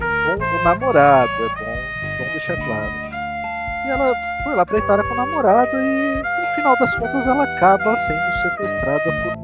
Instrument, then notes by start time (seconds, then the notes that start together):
trumpet
0.00 A#4
0.39 C5
0.80 C#5
1.55 D#5
3.11 F5
4.68 C#5
5.47 D#5
6.23 F5
7.03 F#5
7.79 F5
8.57 D#5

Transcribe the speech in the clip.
Com o namorado, é bom, bom deixar claro. E ela foi lá pra Itália com o namorado e no final das contas ela acaba sendo sequestrada por